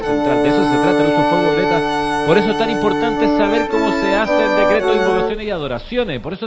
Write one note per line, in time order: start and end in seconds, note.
0.00 3.15 D3
0.00 3.68 D4
0.00 4.23 A4
0.00 3.41 F#5
3.15 3.67 D4
3.41 3.68 G5
3.67 4.22 C#4
3.67 4.23 E4
3.67 4.24 A5
4.24 4.79 B3
4.24 4.78 D4
4.24 4.78 D5
4.24 4.78 G5
4.78 5.35 A3
4.78 5.33 F#4
4.78 5.33 C#5
4.78 5.33 F#5